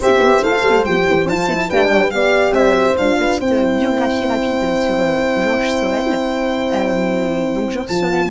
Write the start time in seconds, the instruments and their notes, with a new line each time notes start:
0.00 tuba C4, horn G4 C5, violin E5
0.19 tuba B3
0.42 tuba A3, horn A4, violin F5
0.62 tuba G3
0.84 tuba F3, horn G4, violin G5
1.06 tuba E3
1.26 tuba F3, horn F4, violin A5
1.47 horn E4
1.67 tuba G3, horn D4 B4, violin G5
1.92 horn C#5
2.02 horn B4
2.10 tuba B3, horn G4 D5, violin F5
2.52 tuba C4, horn C5, violin E5
2.97 tuba D4, horn F4, violin F5
3.19 horn B4
3.39 tuba C4, horn E4 C5, violin G5
7.87 tuba F3, horn F4, violin A5